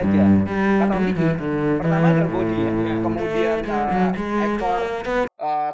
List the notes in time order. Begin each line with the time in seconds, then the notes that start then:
0.02 G2
0.46 G3
0.94 F#3
1.16 E3
1.39 D3
1.82 E3
2.28 A2
3.18 A3
3.64 G#3
3.91 F#3
4.16 G#3
4.59 A#3
5.05 B3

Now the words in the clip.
aja. Kata Om Diki, pertama adalah bodinya, Iya. kemudian eh, ekor eh,